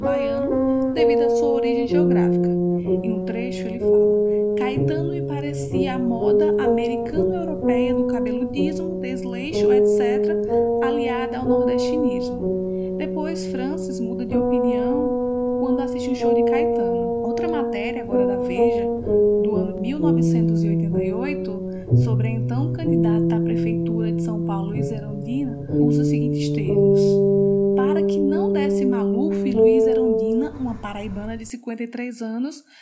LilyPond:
\new Staff \with { instrumentName = "tuba" } { \time 4/4 \tempo 4 = 63 cis'8 c'8 ais4 f4 fis4 | gis4 cis4 fis8 gis8 ais8 fis8 | b4 fis4 gis4 ais4 | b4 fis2 b4~ |
b4 ais2 b8 ais8 | gis8 fis8 e4 fis4 b,4 | e2 cis4 d4 | g2. a4 | }